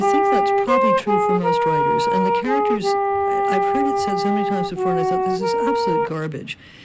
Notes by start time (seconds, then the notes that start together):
0.00 G4
0.66 C5
1.05 G#4
1.41 A#4
2.43 G#4
2.79 G4
4.72 F#4
5.38 A#4